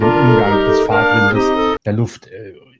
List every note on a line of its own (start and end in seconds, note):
0.00 0.22 A#3
0.00 0.44 D4
0.00 0.44 F4
0.00 0.89 A#4
0.25 0.44 A3
0.44 0.65 G3
0.44 0.89 D#4
0.44 0.87 G4
0.65 0.87 A3
0.87 1.31 A#3
0.87 1.32 D4
0.87 1.20 A#4
0.87 1.34 F5
1.25 1.34 G#4
1.31 1.76 C4
1.31 1.77 D#4
1.31 1.55 G4
1.31 1.77 D#5
1.55 1.77 A4